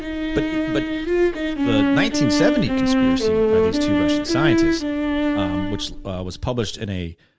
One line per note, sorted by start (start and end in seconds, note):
0.00 1.06 D#4
1.06 1.33 F4
1.34 1.55 D#4
1.55 2.09 C#4
2.11 2.64 D4
2.67 3.20 C4
3.20 3.72 A3
3.72 4.25 D4
4.27 4.80 E4
4.80 5.86 D4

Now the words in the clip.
but but the 1970 conspiracy by these two Russian scientists, um, which uh, was published in a